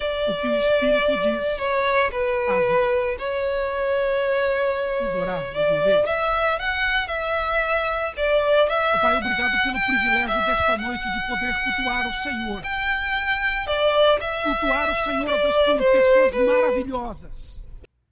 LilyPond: \new Staff \with { instrumentName = "violin" } { \time 4/4 \tempo 4 = 114 d''2. cis''4 | b'2 cis''2~ | cis''2~ cis''8 d''4 e''8~ | e''8 fis''4 e''2 d''8~ |
d''8 e''4 fis''4 g''4 e''8~ | e''8 fis''2.~ fis''8 | g''2 d''4 e''4~ | e''4 d''4 c''4 b'4 | }